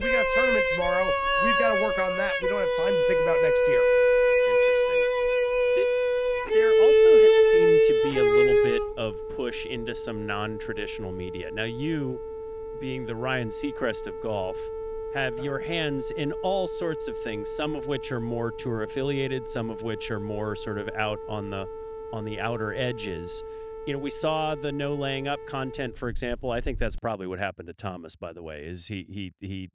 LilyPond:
\new Staff \with { instrumentName = "violin" } { \time 4/4 \tempo 4 = 74 c''4 cis''2 b'4~ | b'1 | a'2 gis'4 a'4~ | a'1~ |
a'1~ | a'1~ | a'1~ | a'1 | }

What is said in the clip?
We got a tournament tomorrow. We've got to work on that. We don't have time to think about next year. Interesting. Th- There also has seemed to be a little bit of push into some non traditional media. Now, you, being the Ryan Seacrest of golf, have your hands in all sorts of things, some of which are more tour affiliated, some of which are more sort of out on the on the outer edges. You know, we saw the no laying up content, for example. I think that's probably what happened to Thomas, by the way, is he he he